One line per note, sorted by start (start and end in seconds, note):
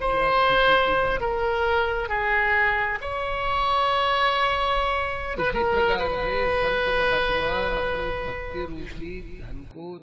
0.00 1.20 C5
1.20 2.08 A#4
2.08 2.98 G#4
3.01 5.37 C#5
5.37 5.52 B4
5.53 5.98 A#4
5.98 8.68 B4